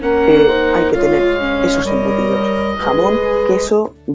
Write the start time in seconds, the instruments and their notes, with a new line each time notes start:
0.00 bassoon A#3, viola C#4, horn A#4, oboe F#5
0.47 viola D#4, horn C5
0.92 bassoon G#3, viola F4, horn C#5, oboe F5
1.39 viola C#4
1.83 bassoon G3, viola A#4, oboe D#5
2.79 bassoon G#3, viola G#4, horn B4